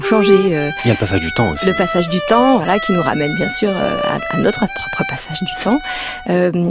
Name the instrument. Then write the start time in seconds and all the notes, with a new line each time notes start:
violin
0.01 G4
0.51 G5
1.05 F#5
1.55 E5
2.07 D5
2.64 E5
3.12 F#5
3.65 D5
4.18 E5
4.44 F#5
4.67 G5
5.25 F#5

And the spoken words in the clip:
changé. Euh, Il y a le passage du temps aussi. Le passage du temps, voilà, qui nous ramène bien sûr euh, à, à notre propre passage du temps. Il